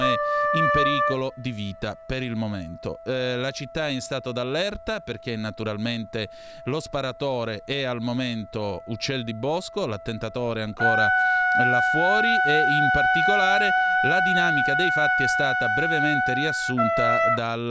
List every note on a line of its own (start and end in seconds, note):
0.00 1.14 D5
1.14 10.74 E5
10.78 16.77 F#5
16.77 17.37 E5